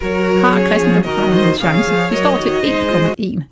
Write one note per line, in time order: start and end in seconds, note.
0.00 0.79 F#3
0.00 0.53 F#4
0.00 0.51 A#4
0.00 1.03 C#5
0.51 1.04 C#4
0.51 1.03 G#4
0.79 1.05 F3
1.03 1.57 D#3
1.03 1.56 F#4
1.03 1.30 A#4
1.03 1.55 D#5
1.32 1.58 C5
1.58 1.85 C#3
1.58 2.11 G#4
1.58 2.61 C#5
1.58 2.11 F5
1.86 2.10 F3
2.10 2.36 F#3
2.10 2.37 A#4
2.10 3.14 D#5
2.38 2.64 D#3
2.38 2.64 F#4
2.61 3.14 G#3
2.61 2.89 D#4
2.61 3.14 C5
2.89 3.02 F4
3.05 3.14 F#4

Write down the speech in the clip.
Har kristendemokraterne en chance? De står til 1,1.